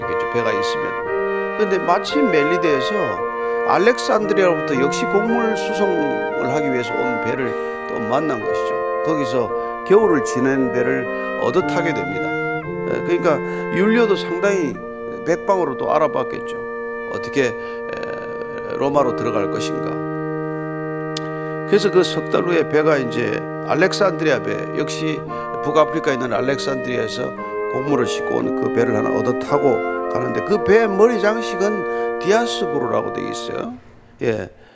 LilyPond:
<<
  \new Staff \with { instrumentName = "trumpet" } { \time 4/4 \tempo 4 = 57 d''4 dis''4 f''8 dis''8 d''4 | dis''8 f''8 g''4 f''4 dis''4~ | dis''4 d''4 dis''4 f''4 | c''2 d''2~ |
d''2 dis''2~ | dis''1 | d''4 dis''4 c''8 d''8 dis''4 | f''8 dis''8 d''2. | }
  \new Staff \with { instrumentName = "horn" } { \time 4/4 ais'2 c''4 ais'4~ | ais'1 | c''4 ais'2. | a'2 ais'2~ |
ais'1~ | ais'1~ | ais'2 gis'4 g'4 | f'1 | }
  \new Staff \with { instrumentName = "trombone" } { \time 4/4 f'4 g'4 f'2 | g'8 f'8 dis'4. d'8 g'4 | f'2 ais8 c'8 d'8 ais8 | f'1~ |
f'2 g'2~ | g'1 | f'4 dis'2. | c'4 ais2. | }
  \new Staff \with { instrumentName = "tuba" } { \time 4/4 ais4 g4 a4 ais4 | dis8 f8 g8 gis8 ais2 | a4 ais8 a8 g4 d8 dis8 | f2 ais2~ |
ais2 dis2~ | dis1 | ais4 g4 gis8 ais8 c'4 | a4 ais2. | }
>>